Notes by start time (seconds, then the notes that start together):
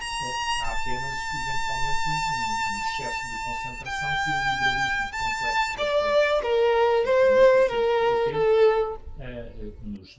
0.00 A#5
0.64 A5
3.85 G5
5.12 A5
5.77 D5
6.42 A#4
7.05 C5
7.68 A#4
8.32 A4